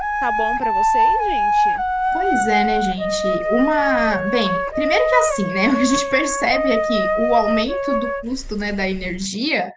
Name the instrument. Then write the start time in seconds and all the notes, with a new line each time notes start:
flute
0.00 G#5
0.60 A5
1.19 G#5
1.76 F#5
2.97 D#5
4.11 C#5
4.72 D#5
5.30 C#5
6.48 D#5
7.66 C#5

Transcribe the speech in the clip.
Tá bom para vocês, gente? Pois é, né, gente? Uma. Bem, primeiro que assim, né? A gente percebe aqui o aumento do custo né, da energia